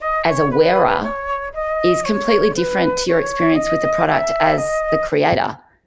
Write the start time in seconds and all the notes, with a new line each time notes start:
0.00 D#5
0.27 C#5
0.51 B4
1.02 C#5
1.53 D#5
2.03 C#5
2.56 B4
3.07 C#5
3.54 D#5
4.07 E5
4.57 D#5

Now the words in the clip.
as a wearer is completely different to your experience with the product as the creator.